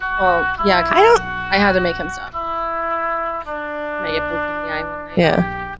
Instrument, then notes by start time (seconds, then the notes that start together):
oboe
0.00 F#4
0.57 E4
1.14 F#4
2.32 E4
3.44 D4
5.21 G4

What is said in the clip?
Well, yeah. I don't. I had to make him stop. Might get poked in the eye one night. Yeah.